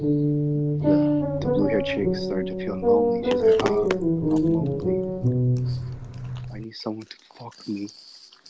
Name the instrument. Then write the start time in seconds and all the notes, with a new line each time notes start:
tuba
0.00 D3
0.83 D4
1.20 C#4
1.44 B3
1.60 C#4
2.03 F#3
2.82 A#3
3.24 B3
3.40 A3
3.62 G#3
3.84 F#3
4.01 E3
4.22 D#3
4.41 E3
4.60 C#3
4.84 F#3
5.23 B2